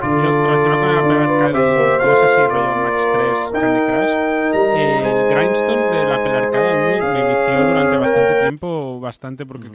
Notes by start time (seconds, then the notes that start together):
0.00 D3 F4 A4 D5
1.02 D4
1.26 B4
1.51 C4 G4 C5 E5
1.76 A#3
1.99 A3 F4 F5
2.49 A#3 A#4 D5
3.52 D#4 G5
4.52 G3 A#5
5.00 G#3 C5 G#5
6.52 G#4 D#5
7.00 C#4 C#5 F5
7.52 C4
8.02 A#4 G5
8.12 A#3